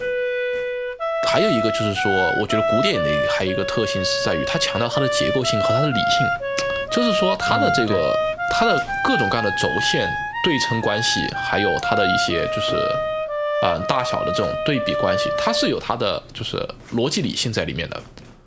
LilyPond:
\new Staff \with { instrumentName = "clarinet" } { \time 4/4 \tempo 4 = 122 b'2 e''2 | fis''4 e''4 d''4 cis''4~ | cis''2 d''4 e''4 | f''4 cis''4 dis''4 f''4 |
dis''4 f''4 g''4 gis''4~ | gis''4 ais''4 gis''4 g''4 | f''4 dis''2 d''4 | dis''2 d''2 | }